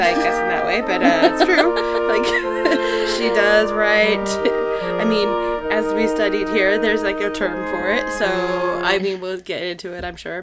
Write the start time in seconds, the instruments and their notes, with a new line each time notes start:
0.00 bassoon D#3, clarinet A#3, oboe G4, flute D#5
0.80 bassoon C4, clarinet D#4, oboe A4
1.57 bassoon A#3, clarinet F4, oboe A#4, flute D5
2.41 bassoon A3, oboe C5, flute C5
3.19 bassoon A#3, oboe A#4, flute D5
3.61 bassoon G#3
4.00 bassoon G3, clarinet G4, flute D#5
4.39 bassoon D#3
4.79 bassoon F3, clarinet G#4, flute D5
5.19 bassoon A#3, clarinet F4
5.57 bassoon D#3, clarinet D#4, flute D#5
7.40 bassoon G#3, oboe G#4, flute C5
8.19 bassoon F3, clarinet F4, flute C#5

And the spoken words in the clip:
I guess in that way, but uh, it's true. like she does write. I mean, as we studied here, there's like a term for it. So I mean, we'll get into it, I'm sure.